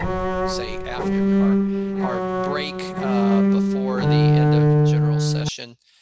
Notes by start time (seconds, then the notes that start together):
0.00 F#3
1.01 G3
2.00 F#3
3.00 G3
4.00 D3